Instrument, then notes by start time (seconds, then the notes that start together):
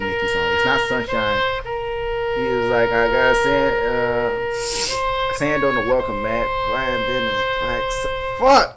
oboe
0.00 A#4
1.07 C5
1.64 A#4
4.88 C5
5.39 C#5
5.98 C5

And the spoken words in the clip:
Nicki song. It's not Sunshine. He was like, I got sand, uh, sand on the welcome mat, flying dinners, black. Fuck,